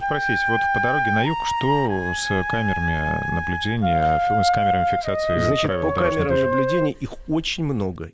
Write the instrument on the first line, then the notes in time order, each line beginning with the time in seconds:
flute
0.00 G5
1.23 A#5
1.88 G#5
3.81 F5
5.04 D#5
5.67 C#5
6.29 C5